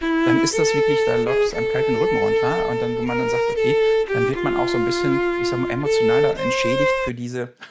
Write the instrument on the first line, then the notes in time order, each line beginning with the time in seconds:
violin
0.01 E4
0.52 A4
1.26 G#4
1.53 A4
3.05 A#4
3.55 A4
4.07 G4
4.35 F4
5.84 A4
6.36 C5